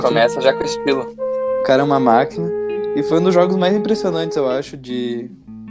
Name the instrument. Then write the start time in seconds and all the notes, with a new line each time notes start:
horn
0.00 A#4
1.17 C5
1.75 A#4
2.33 G#4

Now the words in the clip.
Começa já com estilo. O cara é uma máquina. E foi um dos jogos mais impressionantes, eu acho, de,